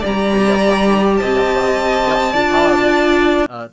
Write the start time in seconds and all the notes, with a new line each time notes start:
0.00 G3 G4 D5 A#5
1.17 C4 D#5 A5
2.32 D4 F4 D5